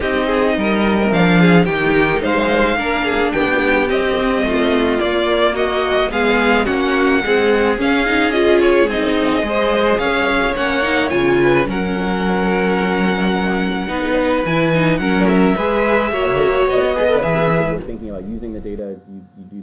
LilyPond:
<<
  \new Staff \with { instrumentName = "violin" } { \time 4/4 \tempo 4 = 108 dis''2 f''4 g''4 | f''2 g''4 dis''4~ | dis''4 d''4 dis''4 f''4 | fis''2 f''4 dis''8 cis''8 |
dis''2 f''4 fis''4 | gis''4 fis''2.~ | fis''2 gis''4 fis''8 e''8~ | e''2 dis''4 e''4 | }
  \new Staff \with { instrumentName = "violin" } { \time 4/4 g'8 gis'8 ais'4. gis'8 g'4 | c''4 ais'8 gis'8 g'2 | f'2 fis'4 gis'4 | fis'4 gis'2.~ |
gis'4 c''4 cis''2~ | cis''8 b'8 ais'2.~ | ais'4 b'2 ais'4 | b'4 cis''4. b'4. | }
  \new Staff \with { instrumentName = "viola" } { \time 4/4 dis'2 d'4 dis'4~ | dis'4 d'2 c'4~ | c'4 ais2 b4 | cis'4 gis4 cis'8 dis'8 f'4 |
dis'4 gis'2 cis'8 dis'8 | f'4 cis'2.~ | cis'4 dis'4 e'8 dis'8 cis'4 | gis'4 fis'4. gis'16 a'16 gis'4 | }
  \new Staff \with { instrumentName = "cello" } { \time 4/4 c'4 g4 f4 dis4 | gis4 ais4 b4 c'4 | a4 ais2 gis4 | ais4 c'4 cis'2 |
c'4 gis4 cis'4 ais4 | cis4 fis2.~ | fis4 b4 e4 fis4 | gis4 ais4 b4 e4 | }
>>